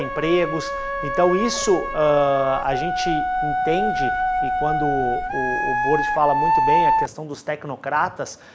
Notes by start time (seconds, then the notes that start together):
0.00 C#5
2.68 F#5
5.29 G#5
6.20 A5